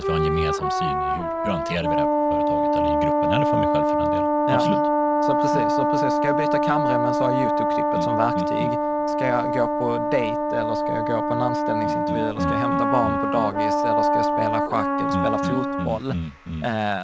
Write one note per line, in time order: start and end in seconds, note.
0.00 0.59 G4
0.61 1.19 F#4
1.19 1.78 E4
1.78 12.35 D4
12.35 13.52 C#4
13.52 14.70 D4
14.71 15.89 C#4